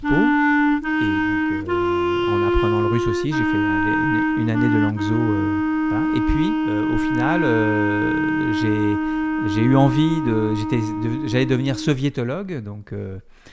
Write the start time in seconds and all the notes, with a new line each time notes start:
0.02 D4
0.81 D#4
1.66 F4
3.28 D#4
4.51 D4
4.92 D#4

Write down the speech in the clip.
Po. Et donc, en apprenant le russe aussi, j'ai fait une, année de Langzo et puis, euh, au final, euh, j'ai eu envie de. J'allais devenir soviétologue, donc euh,